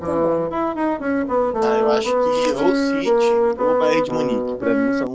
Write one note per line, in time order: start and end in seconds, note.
0.00 0.50 E3
0.50 0.75 E4
0.75 0.99 D#4
0.99 1.25 C#4
1.28 1.52 B3
1.52 2.03 A3
2.03 2.54 B3
2.55 3.04 C#4
3.04 3.55 A#3
3.56 4.06 B3
4.06 4.57 B2
4.60 5.07 C#4